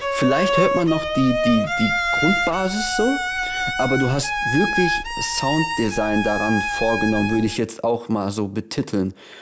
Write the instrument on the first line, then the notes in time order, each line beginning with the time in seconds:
violin
0.00 C#5
0.87 D#5
1.66 F5
2.52 F#5
4.22 G#5
5.04 A#5
5.90 G#5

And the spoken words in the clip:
Vielleicht hört man noch die, die, die Grundbasis so, aber du hast wirklich Sounddesign daran vorgenommen, würde ich jetzt auch mal so betiteln.